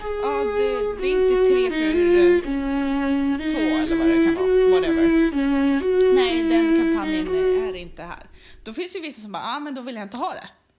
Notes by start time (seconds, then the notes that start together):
0.00 G#4
0.99 F#4
1.70 D#4
1.93 F4
2.44 C#4
3.39 D#4
3.88 E4
4.36 F#4
4.85 E4
5.32 C#4
5.80 F#4
6.28 E4
7.01 D#4
7.25 F#4